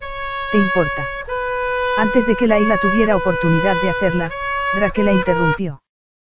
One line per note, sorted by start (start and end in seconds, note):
0.00 1.24 C#5
1.27 2.48 B4
2.48 3.09 C#5
3.09 4.29 B4
4.29 4.91 C#5
4.95 5.25 B4
5.25 5.56 A#4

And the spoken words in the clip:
¿Te importa? Antes de que Laila tuviera oportunidad de hacerla, Drake la interrumpió.